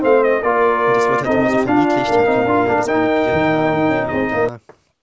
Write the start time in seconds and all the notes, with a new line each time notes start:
0.00 A3 C4 C5 F5
0.23 D#5
0.41 A#3 F4 A#4 D5
1.24 C4 D#4 A4 D#5
1.47 G4
1.66 D4 F4 F5
2.04 A#3 A#4
2.25 C4 D#4
2.44 D4 F4
2.67 A#3 D4
2.86 D#4 G5
3.32 D#3
3.72 D#4
3.88 C#4
4.07 C4 G#4 D#5
4.32 A#3 A#4